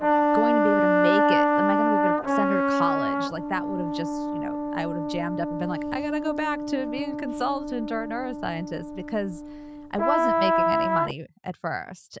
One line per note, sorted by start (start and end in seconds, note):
0.00 2.22 D4
2.23 3.30 C#4
3.30 9.96 D4
9.98 11.09 E4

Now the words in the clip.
going to be able to make it? Am I going to be able to send her to college? Like, that would have just, you know, I would have jammed up and been like, I got to go back to being a consultant or a neuroscientist because I wasn't making any money at first.